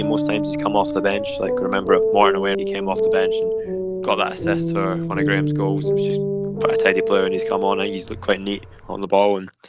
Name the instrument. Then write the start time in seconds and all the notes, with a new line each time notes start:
tuba
0.00 D4
1.07 C#4
1.45 B3
1.85 A3
2.18 G3
2.93 A3
3.64 F#3
4.40 E3
5.12 D3
5.82 G3
6.56 A3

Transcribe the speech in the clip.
And most times he's come off the bench. Like remember at Morton away, he came off the bench and got that assist for one of Graham's goals, and was just quite a tidy player. And he's come on, think he's looked quite neat on the ball, and